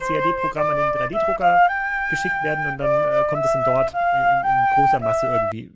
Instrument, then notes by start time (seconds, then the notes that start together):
flute
0.00 C5
0.56 D5
1.11 E5
1.40 F5
1.68 G5
2.80 D5
3.34 E5
3.92 F5
4.42 G5
5.01 E5